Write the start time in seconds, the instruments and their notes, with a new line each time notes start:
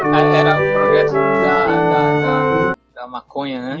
0.00 tuba D3, trombone F#4, horn A4, trumpet D5
0.54 tuba G3, trombone G4, horn B4
0.86 tuba A3
1.09 tuba G3, trombone C#4, horn A4, trumpet E5
1.39 tuba F#3
1.65 tuba E3, trombone D4, trumpet F#5
1.91 tuba D3
2.21 trombone C4
2.50 tuba E3
2.61 tuba F#3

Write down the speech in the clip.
a- Era o projeto da, da, da, da, maconha, né?